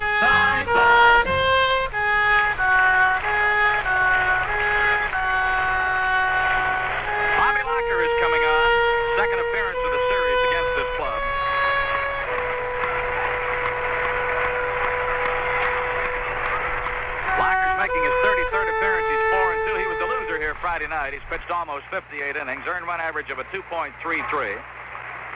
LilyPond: \new Staff \with { instrumentName = "oboe" } { \time 4/4 \tempo 4 = 94 gis'4 ais'4 c''4 gis'4 | fis'4 gis'4 fis'4 gis'4 | fis'2. gis'4 | ais'2.~ ais'16 b'8.~ |
b'4~ b'16 cis''2 b'8.~ | b'1~ | b'2. fis'4 | b'4 a'2. | }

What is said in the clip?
by Bud. Bobby Locker is coming on. Second appearance of the series against this club. Locker's making his 33rd appearance. He's 4 and 2. He was the loser here Friday night. He's pitched almost 58 innings, earned run average of a 2.33.